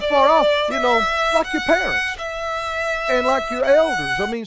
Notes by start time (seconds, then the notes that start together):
0.00 D5
0.70 E5
1.44 F#5
2.18 E5
3.63 F#5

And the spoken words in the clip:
far off, you know, like your parents and like your elders. I mean,